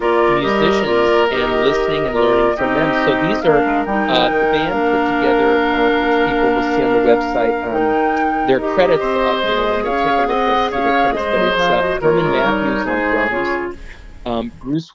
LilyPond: <<
  \new Staff \with { instrumentName = "flute" } { \time 4/4 \tempo 4 = 140 d''4 dis''4 d''4 dis''4~ | dis''4 d''4 dis''2 | f''4 g''2 f''4~ | f''1~ |
f''2 g''2 | dis''2. f''4 | fis''4 f''4 dis''4 f''8 dis''8 | cis''2 c''4 cis''4 | }
  \new Staff \with { instrumentName = "oboe" } { \time 4/4 ais'1~ | ais'2 g'2 | ais'1~ | ais'1~ |
ais'1~ | ais'4 c''2 cis''4 | dis''4 cis''4 c''2 | ais'2 gis'2 | }
  \new Staff \with { instrumentName = "clarinet" } { \time 4/4 f'4 g'4 f'4 g'4~ | g'4 f'4 dis'2 | d'4 dis'2 d'4~ | d'1~ |
d'2 dis'2 | g'2 gis'2~ | gis'2.~ gis'8 fis'8 | f'4 dis'2 f'4 | }
  \new Staff \with { instrumentName = "bassoon" } { \time 4/4 ais4 g4 ais4 dis4~ | dis4 ais4 c'2 | ais8 gis8 g8 f8 dis4 ais4~ | ais1~ |
ais2 dis2 | dis'4 c'4 gis4 cis'4 | c'4 cis'4 gis8 fis8 f4 | ais8 gis8 g4 gis4 cis4 | }
>>